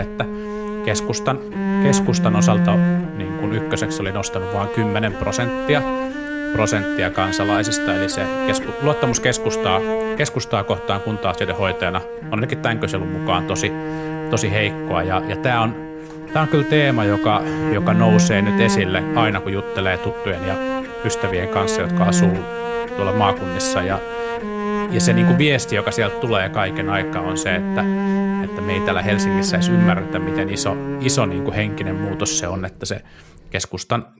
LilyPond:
\new Staff \with { instrumentName = "cello" } { \time 4/4 \tempo 4 = 59 gis4. g8 f4 dis4 | ais4 c'4 d'4 dis'8 d'8 | c'8 ais8 a4 ais2 | dis1 |
dis'4 dis8 f8 g8 dis8 ais4 | c'8 ais8 a8 f8 ais8 b8 c'8 ais8 | gis8 f8 ais4 dis4 g4 | gis8 g8 f8 dis8 cis4 dis4 | }